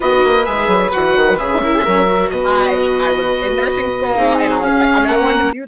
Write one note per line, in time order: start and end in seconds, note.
0.00 0.24 B3
0.00 0.43 F#4
0.00 1.61 B4
0.00 0.45 D#5
0.24 0.47 A#3
0.45 0.67 G#3
0.45 0.91 G#4
0.45 0.91 E5
0.67 0.90 F#3
0.91 1.15 E3
0.91 1.37 F#4
0.91 1.37 F#5
1.15 1.38 D#3
1.37 1.85 C#3
1.37 1.61 G#4
1.37 2.30 E5
1.62 1.85 E4
1.62 1.74 A#4
1.76 1.83 G#4
1.83 2.29 F#3
1.83 2.06 C#4
1.83 2.30 A#4
2.06 4.14 F#4
2.29 4.14 B2
2.29 4.16 B4
2.29 4.60 D#5
4.14 4.61 C4
4.14 4.60 D#4
4.14 5.08 G#4
4.61 5.07 C#4
4.61 5.53 C#4
4.61 5.06 F5
5.06 5.53 A#3
5.06 5.53 A#4
5.06 5.52 F#5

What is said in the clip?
OB in any way, shape, or form. I I was in nursing school and I was like, I mean, I wanted to do